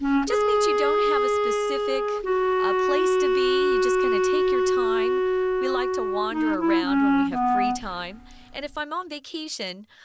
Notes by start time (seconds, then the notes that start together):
0.00 C#4
0.27 G#4
2.23 F#4
6.31 D#4
6.58 E4
6.81 C#4
7.29 B3